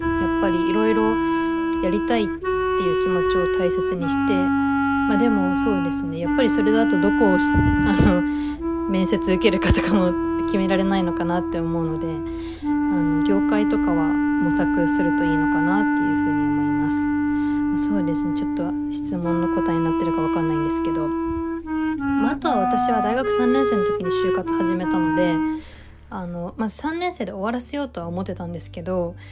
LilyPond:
\new Staff \with { instrumentName = "clarinet" } { \time 4/4 \tempo 4 = 75 e'2. fis'4~ | fis'4 cis'2~ cis'8. d'16~ | d'2~ d'8. e'4~ e'16~ | e'2.~ e'8. d'16~ |
d'1~ | d'1 | e'2. dis'8 cis'8 | b4 gis'4 fis'8 e'8 dis'4 | }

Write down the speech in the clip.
やっぱりいろいろやりたいっていう気持ちを大切にしてまあでもそうですね。やっぱりそれだとどこをあの面接受けるかとかも決められないのかなって思うのであの業界とかは模索するといいのかなっていうふうに思います。まあ、そうですね。ちょっと質問の答えになってるか分かんないんですけど、まあ、あとは私は大学3年生の時に就活始めたので あの、まあ、3年生で終わらせようとは思ってたんですけど